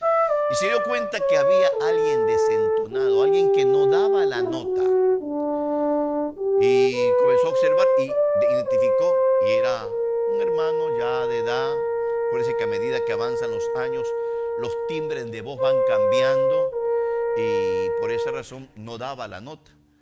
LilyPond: \new Staff \with { instrumentName = "horn" } { \time 4/4 \tempo 4 = 104 e''8 d''4. cis''4 a'4~ | a'4 g'2~ g'8 fis'16 e'16 | fis'4 d'2 g'4 | b'4 c''4 d''4 c''4~ |
c''4 ais'2.~ | ais'1~ | ais'2. c''4~ | c''4 ais'2. | }